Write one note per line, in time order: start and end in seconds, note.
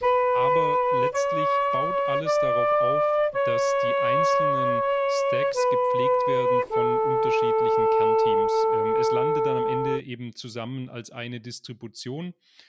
0.01 1.12 B4
1.12 2.23 C#5
2.23 3.32 D5
3.32 5.53 C#5
5.53 6.64 B4
6.69 10.00 A4